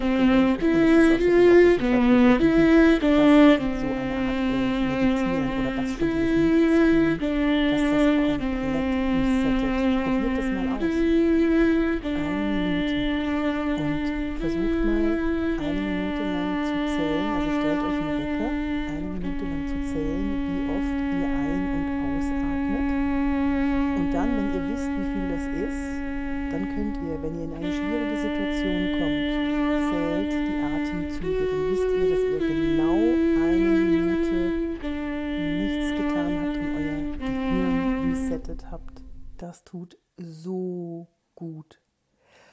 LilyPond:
\new Staff \with { instrumentName = "viola" } { \time 4/4 \tempo 4 = 50 c'8 e'8 f'8 b8 e'8 d'8 c'4~ | c'4 e'4 d'4 c'4~ | c'4 e'4 d'2 | e'4 d'2. |
cis'1~ | cis'2. d'4~ | d'2 fis'4 e'4~ | e'4 d'2 c'4 | }